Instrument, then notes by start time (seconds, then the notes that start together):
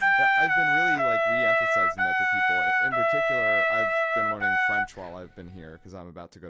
trumpet
0.00 G5
0.48 F#5
0.98 E5
1.97 F#5
2.91 E5
4.39 F#5